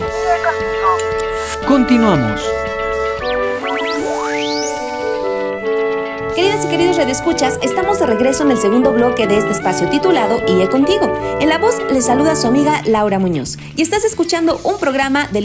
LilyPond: <<
  \new Staff \with { instrumentName = "trumpet" } { \time 4/4 \tempo 4 = 150 e''1 | fis''2 e''2 | d''4 e''4 fis''2~ | fis''4 e''2. |
fis''2. e''4 | b'4 cis''4 d''4 e''4 | fis''4 e''2 d''4 | e''2 d''2 | }
  \new Staff \with { instrumentName = "horn" } { \time 4/4 cis''1 | d''2 cis''2 | b'4 a'2. | b'2 a'2~ |
a'2 b'2~ | b'4 a'2 g'4 | fis'4 b'4 a'8 g'8 fis'4 | b'4 a'8 g'8 fis'2 | }
  \new Staff \with { instrumentName = "trombone" } { \time 4/4 a'1~ | a'1 | fis'8 g'8 fis'8 e'8 d'2~ | d'2 cis'2 |
d'2. e'4~ | e'2 a8 b8 cis'4 | d'2 cis'4 d'4~ | d'4 cis'4 a2 | }
  \new Staff \with { instrumentName = "tuba" } { \time 4/4 a1 | d'2 a2 | b4 cis'4 d'4. cis'8 | b8 a8 g4 a2 |
d4 d'8 cis'8 b8 a8 g4 | gis4 a8 g8 fis4 e4 | d4 g4 a4 b8 a8 | g4 a4 d2 | }
>>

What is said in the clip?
IE Contigo. Continuamos. Queridas y queridos radioescuchas, estamos de regreso en el segundo bloque de este espacio titulado he contigo. En la voz les saluda su amiga Laura Muñoz y estás escuchando un programa del